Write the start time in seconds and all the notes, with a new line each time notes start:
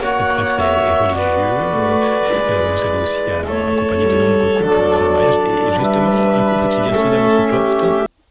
0.00 A#3 F#4 C#5 F#5
0.58 E5
1.13 B3 B4 D5
1.72 A3
2.31 G#3 E4
3.44 A3 A4 C#5
4.02 G3
4.60 F#3 D4 D5
5.77 G3 B4 E5
6.90 A3 C#4 A4
7.50 G4